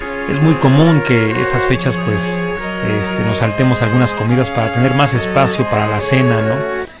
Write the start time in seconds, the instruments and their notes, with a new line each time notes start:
0.00 cello C#4 F4, trumpet G#4, violin C#5
0.41 cello C4
0.85 cello A#3, trumpet A#4
1.29 cello F#4, trumpet C5
1.71 cello F3 G#4, trumpet C#5
2.55 cello F#3 A#4, violin D#5
3.42 cello G#3 G#4, trumpet C5
4.27 cello C#4, trumpet C#5, violin F5
5.12 cello F#3 A4, violin D#5
5.54 cello G#3 G#4, trumpet C5
5.98 cello A3, violin C#5, trumpet C#5
6.40 trumpet C#4, cello F#4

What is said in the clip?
Es muy común que estas fechas pues este, nos saltemos algunas comidas para tener más espacio para la cena, ¿no?